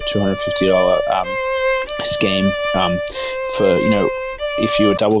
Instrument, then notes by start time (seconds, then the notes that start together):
violin
0.00 D5
1.23 C5
1.86 D5
3.12 C5
4.38 D5